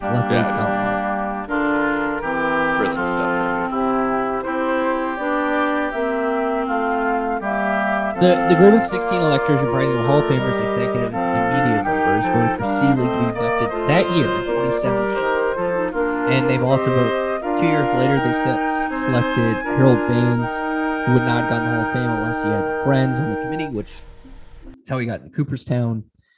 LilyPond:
<<
  \new Staff \with { instrumentName = "flute" } { \time 4/4 \tempo 4 = 81 g'2 ais'2 | a'4 g'4 c''4 d''4 | e''4 f''4 e''4 f''4 | d''2 dis''4 f''4 |
g''4 f''8 dis''2 d''8~ | d''8 c''4 ais'4 dis''4 f''8~ | f''8 g''4 gis''2 g''8~ | g''1 | }
  \new Staff \with { instrumentName = "oboe" } { \time 4/4 d'2 f'4 g'4 | f'4 e'4 g'2~ | g'4 f'4 g'4 a'4 | f'4 ais'2 a'4 |
g'8 a'8 ais'8 c''8 d''8 c''4. | ais'4 a'8 f'4 c''4 ais'8~ | ais'4. c''4 ais'4.~ | ais'1 | }
  \new Staff \with { instrumentName = "clarinet" } { \time 4/4 ais2 d'4 c'4~ | c'2 e'4 d'4 | c'2 ais4 c'4 | ais4 f'4 g'4 c'8 d'8 |
dis'4 d'8 c'8 ais8 f'4. | g'4 f'16 dis'16 d'4 g'4 f'8~ | f'8 dis'2 f'4 dis'8~ | dis'1 | }
  \new Staff \with { instrumentName = "bassoon" } { \time 4/4 g2 d4 e4 | f4 c4 c'4 b4 | ais4 a4 g4 f4 | ais4. a8 g4 f4 |
dis8 f8 g8 a8 ais8 a8 fis8 ais8 | g8 dis8 f8 ais4 c'4 d'8~ | d'8 dis'4 c'4 d'4 dis'8~ | dis'2 dis2 | }
>>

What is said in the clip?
Luckily, Yeah, it's it not live. Thrilling stuff right here. The the group of 16 electors comprising of Hall of Famers, executives, and media members voted for Selig to be inducted that year in 2017. And they've also voted two years later, they set, selected Harold Baines, who would not have gotten the Hall of Fame unless he had friends on the committee, which is how he got in Cooperstown.